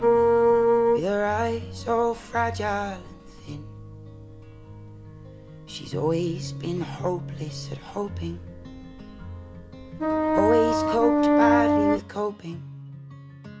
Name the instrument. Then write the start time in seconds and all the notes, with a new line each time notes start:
bassoon
0.00 A#3
0.98 D#3
9.99 D#4
10.98 D4